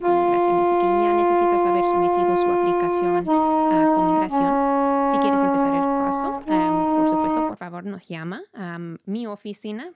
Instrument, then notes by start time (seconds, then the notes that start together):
saxophone
0.00 F4
3.23 D#4
4.26 C#4
6.43 D#4